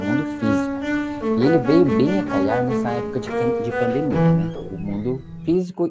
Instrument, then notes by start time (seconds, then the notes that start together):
double bass
0.00 D4
0.40 C#4
0.81 D4
1.21 A3
1.44 B3
1.64 C#4
1.87 A3
2.06 D4
2.28 C#4
2.48 B3
2.68 A3
2.85 G#3
3.29 A#3
3.70 B3
4.14 E3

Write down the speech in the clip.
o mundo físico. E ele veio bem a calhar nessa época de, de pandemia, né? O mundo físico